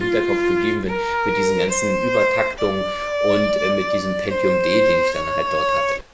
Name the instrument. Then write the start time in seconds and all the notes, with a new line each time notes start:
violin
0.00 F4
0.88 A#4
1.68 C5
2.58 D5
4.29 C5
5.13 C#5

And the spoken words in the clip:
Hinterkopf geblieben bin mit diesen ganzen ganzen Übertaktungen und äh, mit diesem Pentium D, den ich dann halt dort hatte.